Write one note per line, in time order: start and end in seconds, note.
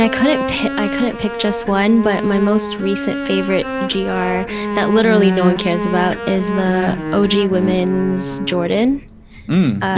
0.00 0.55 C4
0.55 1.11 C#4
1.11 1.66 A#3
1.69 2.79 G#3
2.79 3.62 C#4
3.62 3.90 C4
3.92 4.47 A#3
4.48 5.03 G#3
5.03 5.57 F#3
5.57 6.12 G#3
6.14 6.38 A#3
6.38 6.65 G#3
6.67 6.95 F#3
6.95 7.23 D#3
7.25 7.50 G#3
7.50 7.77 G#2
7.77 8.88 C#3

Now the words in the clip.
I couldn't pick, I couldn't pick just one, but my most recent favorite GR that literally no one cares about is the OG Women's Jordan. Mm, Uh,